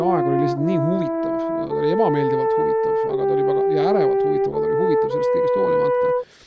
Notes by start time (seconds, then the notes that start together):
0.00 F4
0.56 E4
1.69 A4
3.09 G4
4.53 A4
5.09 B4